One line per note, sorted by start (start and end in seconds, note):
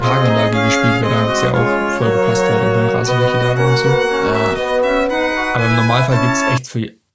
0.00 0.50 C4
0.00 0.25 F4
0.00 1.26 G#4
0.00 0.53 D#5
0.27 0.52 D#4
0.50 1.01 C#4
0.50 1.02 F5
1.01 1.53 G#3
1.01 1.52 C4
1.01 1.53 D#5
1.26 1.52 F#4
1.53 2.04 C#3
1.53 2.02 G#3
1.53 2.00 F4
1.53 3.06 C#5
2.00 3.05 F#3
2.00 3.04 A#3
2.00 5.05 F#4
3.05 3.56 B3
3.05 3.54 B3
3.05 3.56 D#5
3.54 4.58 A#3
3.54 3.79 C#4
3.54 4.32 F#5
3.82 4.08 B3
4.10 4.55 C#4
4.34 4.55 E5
4.55 5.32 B3
4.55 4.83 B3
4.55 4.81 D#5
4.83 5.09 C#4
4.83 5.08 E5
5.08 5.58 D#4
5.08 6.10 B4
5.08 5.57 F#5
5.36 5.61 F#4
5.57 6.08 E4
5.57 6.58 E4
5.57 6.08 G#5
6.08 6.58 C#4
6.08 6.58 C#5
6.08 6.58 A5